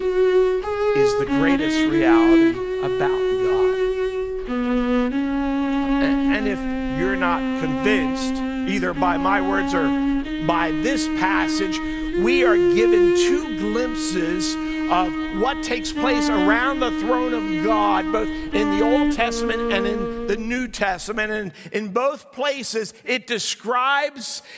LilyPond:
\new Staff \with { instrumentName = "viola" } { \time 4/4 \tempo 4 = 94 fis'4 gis'4 cis'8 dis'8 e'4 | fis'2. b4 | cis'2 c'2~ | c'2 cis'2 |
dis'2. f'4~ | f'4 dis'2.~ | dis'4 d'4 dis'2~ | dis'4 d'4 ais2 | }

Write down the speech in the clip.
is the greatest reality about God. And if you're not convinced, either by my words or by this passage, we are given two glimpses of what takes place around the throne of God, both in the Old Testament and in the New Testament. And in both places, it describes